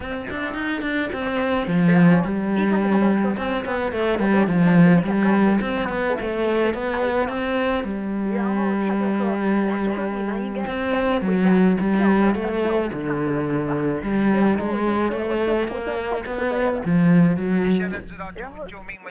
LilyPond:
\new Staff \with { instrumentName = "cello" } { \time 4/4 \tempo 4 = 107 c'8 d'8 dis'8 d'8 c'4 f4 | g2 c'8 b8 a8 g8 | f4 g4 c'8 b8 a4 | b4 c'4 g2~ |
g2. c'4 | fis4 g4 a4 d4~ | d4 g4 gis4 a4 | ais4 b4 f4 fis4 | }